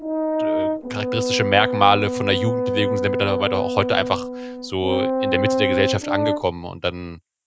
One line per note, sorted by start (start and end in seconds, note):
0.00 0.80 D#4
0.83 4.80 B3
4.80 6.00 C4
6.01 6.41 D4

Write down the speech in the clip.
äh, charakteristische Merkmale von der Jugendbewegung sind mittlerweile auch heute einfach so in der Mitte der Gesellschaft angekommen und dann